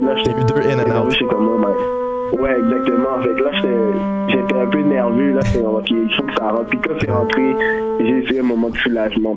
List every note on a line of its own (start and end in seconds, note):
0.00 1.18 A3
1.18 2.33 B3
2.33 3.51 C4
3.51 5.86 G3
5.88 7.05 G#3
7.05 8.23 A3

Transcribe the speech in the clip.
Là, j'étais eu deux in and out. comme, oh my. Ouais, exactement. Fait que là, j'étais j'étais un peu nerveux. Là, comme, OK, il faut que ça rentre. Puis quand c'est rentré, j'ai fait un moment de soulagement.